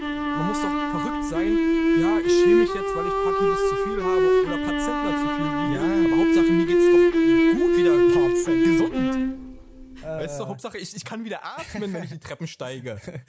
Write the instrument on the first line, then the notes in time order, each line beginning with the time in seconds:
viola
0.00 D4
1.34 E4
2.23 F4
2.67 G4
4.00 F#4
4.45 D4
5.79 E4
6.67 F4
7.13 E4
7.56 F4
8.46 E4
8.91 C4